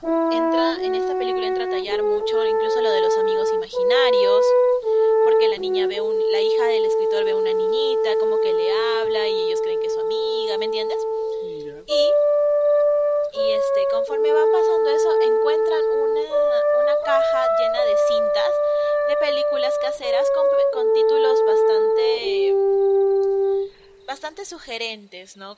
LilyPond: \new Staff \with { instrumentName = "horn" } { \time 4/4 \tempo 4 = 81 e'4 fis'4. gis'8 a'4~ | a'4 b'4. a'4 fis'8 | a'1~ | a'1 |
d''2 cis''4 a'4~ | a'2 d''4 e''4 | d''2. cis''4 | a'2 g'2 | }